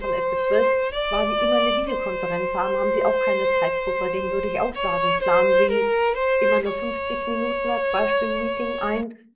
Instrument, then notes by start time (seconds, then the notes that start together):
violin
0.00 C5
0.92 D5
1.86 C5
4.74 C#5
5.20 C5
5.68 A#4
6.14 C5
6.65 C#5